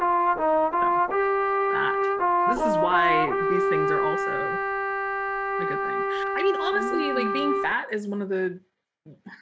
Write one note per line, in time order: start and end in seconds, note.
0.00 0.37 F4
0.37 0.72 D#4
0.72 1.08 F4
1.10 2.19 G4
2.19 2.55 F4
2.58 2.90 D#4
2.90 3.27 F4
3.29 7.68 G4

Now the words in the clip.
So that this is why these things are also a good thing. I mean, honestly, like being fat is one of the